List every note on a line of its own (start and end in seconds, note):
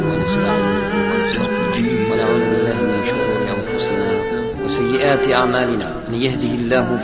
0.00 0.89 B4
0.89 1.34 A#4
1.35 1.80 B4
1.82 2.71 A4
2.71 3.62 B4
3.65 4.55 A4
4.55 5.92 G4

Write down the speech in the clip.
ونستعينه ونستغفره ونعوذ بالله من شرور أنفسنا وسيئات أعمالنا. من يهده الله